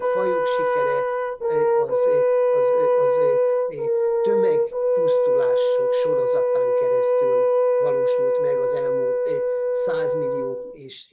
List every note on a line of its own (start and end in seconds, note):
0.00 1.38 B4
1.40 1.87 A#4
1.88 3.76 B4
3.77 4.71 A#4
4.71 10.78 B4